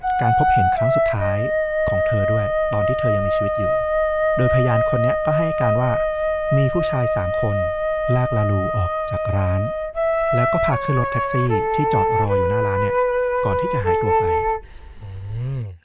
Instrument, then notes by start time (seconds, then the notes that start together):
flute
0.00 F#5
0.76 E5
1.17 D#5
9.94 E5
10.70 C#5
11.48 A4
12.27 B4
13.84 A4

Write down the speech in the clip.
การพบเห็นครั้งสุดท้ายของเธอด้วย ตอนที่เธอยังมีชีวิตอยู่โดยพยานคนเนี้ยก็ให้การว่ามีผู้ชายสามคนลากลาลูออกจากร้านแล้วก็พาขึ้นรถแท็กซี่ที่จอดรออยู่หน้าร้านเนี่ยก่อนที่จะหายตัวไปอืม